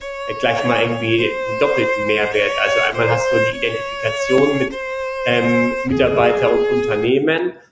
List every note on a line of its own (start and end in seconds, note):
0.00 1.18 C#5
1.18 2.33 C5
2.33 2.91 C#5
2.94 3.52 C5
3.52 4.70 C#5
4.71 5.88 C5
5.90 7.08 G#4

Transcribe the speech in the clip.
äh, gleich mal irgendwie einen doppelten Mehrwert. Also einmal hast du die Identifikation mit ähm, Mitarbeiter und Unternehmen